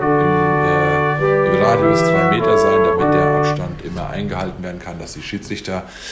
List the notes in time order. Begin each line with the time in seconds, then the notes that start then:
0.00 D3 F#4 A4 D5
1.18 G3 G4 B4
1.49 F#3
1.80 E3 E5
2.12 F#4
2.37 A3 E4 A4 C#5
2.98 D3 F#4 D5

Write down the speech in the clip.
im, äh, im Radius drei Meter sein, damit der Abstand immer eingehalten werden kann, dass die Schiedsrichter